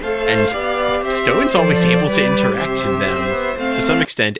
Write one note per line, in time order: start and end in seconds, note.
0.00 0.53 A3
0.00 0.50 A4
0.00 0.51 C5
0.00 1.04 F5
0.50 1.01 B3
0.50 1.52 G4
0.50 1.03 D5
1.01 1.52 C4
1.01 2.05 C5
1.01 1.53 E5
1.53 2.06 F3
1.53 2.03 A4
1.53 2.54 D5
2.03 2.54 G3
2.03 3.55 G4
2.03 2.55 B4
2.54 3.05 C3
2.54 4.05 C5
2.54 3.58 E5
3.08 3.30 C4
3.30 3.55 B3
3.57 4.05 A3
3.57 4.05 C4
3.57 4.05 F5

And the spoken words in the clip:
And Stone's always able to interact in them to some extent.